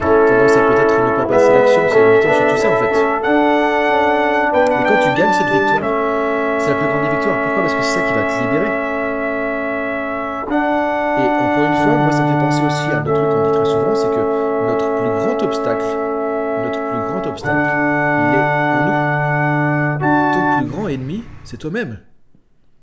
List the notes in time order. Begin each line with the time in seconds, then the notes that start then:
0.00 A3 C#4 E4 A4
1.26 G#3 B3 E5
1.59 B4
1.91 A3 C#4 A4
2.26 B3 D4
2.59 C#4 E4
2.90 A3 C#4
3.21 D4 F#5
3.88 C#4
4.51 B3 B4 G5
4.70 F#5
4.84 G5
5.15 F#3 A4 A5
5.49 G3
5.78 A3 C#4 E5
10.47 D4 F#5
11.76 D3
13.04 A3 C#4 E5
17.43 D3 D4 F#5
19.99 D4 F#4 A5